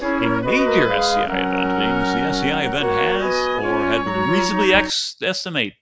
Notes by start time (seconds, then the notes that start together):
0.00 C#4 E4 G#4 C#5
0.21 A#4
0.41 B3 F#4 B4 D#5
0.64 A#3
0.86 G#3 G#4 F5
1.26 F#3 C#4 A#4 F#5
2.76 A#3 F#4 C#5
3.19 B3 D#5 G#5
3.60 C#4 F4 C#5
4.04 F#3 F#4 A#5
4.27 F4
4.47 D#4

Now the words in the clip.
A major SCI event means the SCI event has or had to reasonably ex- estimate